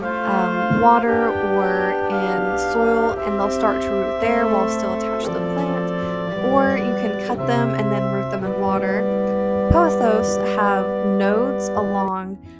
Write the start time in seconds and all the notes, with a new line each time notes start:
0.00 A3 F4 C5 F5
1.03 B3 D4 G4 G5
2.11 F5
3.14 C4 E5
4.19 A3 A4
5.25 F3 D5
6.30 G3 B3 G4
7.35 C3 C4 E5
8.40 G3 B3 D5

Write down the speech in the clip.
um, water or in soil, and they'll start to root there while still attached to the plant or you can cut them and then root them in water. Pothos have nodes along